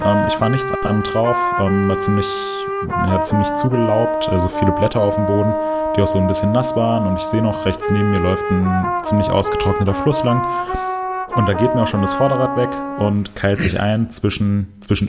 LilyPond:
\new Staff \with { instrumentName = "trombone" } { \time 4/4 \tempo 4 = 146 dis'4 g'2 f'4 | g'2. f'8 dis'8 | d'4 dis'2 d'4 | dis'1~ |
dis'2. gis'4~ | gis'4 fis'8 f'8 dis'4 gis'4 | cis'8 dis'8 f'4 fis'4. f'8 | dis'4 cis'2. | }